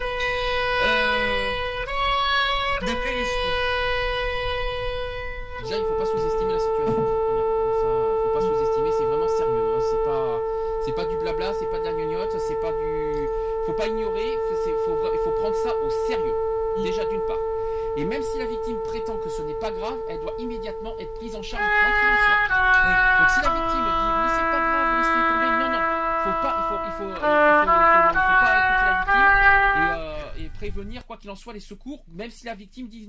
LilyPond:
\new Staff \with { instrumentName = "oboe" } { \time 4/4 \tempo 4 = 64 b'2 cis''4 b'4~ | b'2 a'2~ | a'1~ | a'1~ |
a'1~ | a'2. gis'4 | fis'4 e'2.~ | e'4 d'8 e'8 fis'4 g'4 | }